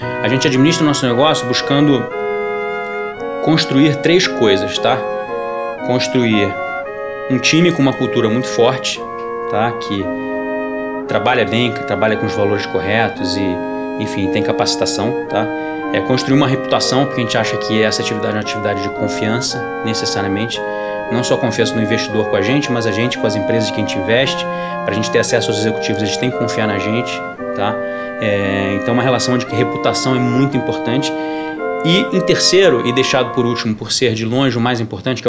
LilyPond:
<<
  \new Staff \with { instrumentName = "trumpet" } { \time 4/4 \tempo 4 = 57 b'8 cis''8 dis''4 f''4 fis''4 | gis''4. fis''8 f''8 dis''4.~ | dis''8 cis''4 dis''4 f''4 g''8~ | g''8 gis''2 g''4 dis''8~ |
dis''4. f''4 g''4 gis''8~ | gis''2 g''4 gis''4 | g''4 f''4 d''4 dis''4 | f''4 g''4 f''8 dis''8 cis''4 | }
  \new Staff \with { instrumentName = "horn" } { \time 4/4 fis'4 b'2 cis''4 | dis''8 c''8 cis''8 dis''8 cis''4. c''8~ | c''8 ais'4 gis'2 ais'8~ | ais'8 gis'4 ais'2 c''8~ |
c''4 ais'8 gis'4 ais'4 c''8 | cis''8 dis''8 c''8 cis''8 dis''8 cis''8 c''8 d''8 | dis''2 d''4 c''4 | ais'8 gis'8 ais'4 c''4 ais'4 | }
  \new Staff \with { instrumentName = "trombone" } { \time 4/4 dis'8 e'8 fis'4 gis'4 cis'4 | gis'8 fis'8 f'8 dis'8 f'16 fis'16 gis'4.~ | gis'8 f'4 dis'4 cis'4.~ | cis'8 dis'4 ais4 dis'8 f'8 g'8~ |
g'8 fis'4 f'8 dis'8 cis'4 dis'8~ | dis'8 gis'8 fis'8 f'8 dis'4 f'4 | ais4 c'4 g'2 | f'4 dis'4 c'4 f'4 | }
  \new Staff \with { instrumentName = "tuba" } { \time 4/4 b,4 b8 ais8 gis4 ais4 | c'8 gis8 ais8 c'8 cis'4. gis8~ | gis8 ais4 c'4 cis'4 ais8~ | ais8 c'4 d'4 dis'8 d'8 c'8 |
ais8 gis4 cis'8 c'8 ais4 gis8 | g8 c'8 gis8 ais8 c'4 f4 | g4 a4 b4 c'4 | d'4 dis'4 a4 ais4 | }
>>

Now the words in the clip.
A gente administra o nosso negócio buscando construir três coisas, tá? Construir um time com uma cultura muito forte, tá? Que trabalha bem, que trabalha com os valores corretos e, enfim, tem capacitação, tá? É construir uma reputação, porque a gente acha que essa atividade é uma atividade de confiança, necessariamente. Não só confiança no investidor com a gente, mas a gente com as empresas que a gente investe. Para a gente ter acesso aos executivos, eles têm que confiar na gente, tá? É, então, uma relação de reputação é muito importante. E em terceiro, e deixado por último, por ser de longe o mais importante, que